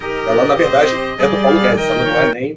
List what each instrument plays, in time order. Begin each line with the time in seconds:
0.00 cello D#4, trombone G4, violin A#4, oboe D#5
0.27 cello D4
0.57 cello C4, violin C5
1.18 cello G3, trombone G#4, violin D5
1.45 oboe F5
1.76 cello D#3, trombone A#4, violin D#5, oboe G5
2.03 violin C#5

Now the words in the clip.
ela na verdade é do Paulo Guedes, ela não é nem